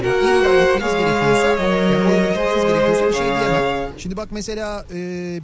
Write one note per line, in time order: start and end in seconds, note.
0.00 0.81 A#3
0.00 0.78 F#4
0.00 0.41 A#4
0.00 0.79 F#5
0.41 0.80 C5
0.79 1.58 G#3
0.79 1.59 G#4
0.79 2.34 C#5
0.79 1.56 F5
1.56 2.35 F#3
1.56 2.37 A#4
1.56 3.12 D#5
2.34 3.13 G#3
2.34 3.93 G#4
2.34 3.12 C5
3.12 3.91 C#3
3.12 3.90 C#5
3.12 3.91 F5